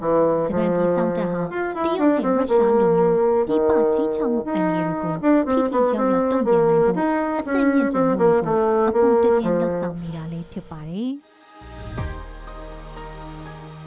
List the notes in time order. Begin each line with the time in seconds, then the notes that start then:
0.00 E3
0.50 F3
1.49 F4
1.74 E4
1.98 D4
2.22 C4
2.48 A#3
3.46 D#3
4.44 D#4
5.22 D4
5.45 C4
5.71 B3
5.96 C4
6.44 A#3
6.94 D#4
7.45 C#4
7.92 C4
8.17 A#3
8.44 A3
8.92 A#3
9.43 F3